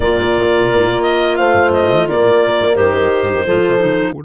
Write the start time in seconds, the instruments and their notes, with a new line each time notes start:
0.00 bassoon A#2, clarinet F4 D5, horn A#4
0.72 bassoon A#3
1.02 clarinet D#5
1.36 bassoon A3, horn C5, clarinet F5
1.73 clarinet D#5
2.08 bassoon A#3, horn A#4, clarinet D5
2.75 bassoon D#3, clarinet G4 C5
3.45 bassoon F3, clarinet F4, horn A4
3.78 clarinet D#4